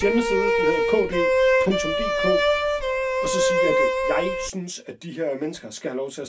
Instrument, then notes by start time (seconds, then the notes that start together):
violin
0.00 A#4
1.11 C5
1.71 D5
2.80 C5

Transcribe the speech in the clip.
hjemmeside, den hedder kd.dk, og så sige, at jeg synes, at de her mennesker skal have lov til at